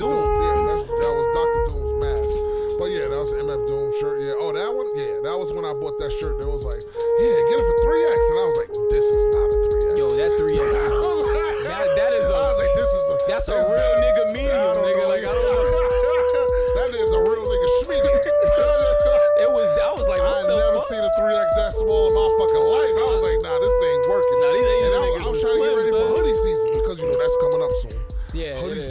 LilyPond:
\new Staff \with { instrumentName = "horn" } { \time 4/4 \tempo 4 = 69 gis'4 ais'4 gis'2~ | gis'1 | ais'2 gis'2~ | gis'4. cis''2 dis''8~ |
dis''8 cis''4 b'2 a'8 | b'8 cis''8 d''2 cis''8 d''8 | e''4 a'2 b'4~ | b'4 a'2 b'4 | }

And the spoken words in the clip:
Doom. Yeah, that's that was Doctor Doom's mask. But yeah, that was an MF Doom shirt. Yeah. Oh, that one. Yeah, that was when I bought that shirt. That was like, yeah, get it for three X, and I was like, this is not a 3X. Yo, that 3X. I was That- that is a- I was like, this is a. That's a is real nigga medium, nigga. know. Like, I don't know. that is a real nigga schmedium. It was. I was like, I the never fuck? seen a 3X that small in my fucking life. I was like, nah, this ain't working. Nah, these ain't. and I, I was is trying to get ready son. for hoodie season because, you know, that's coming up soon. Yeah, Hoodie is.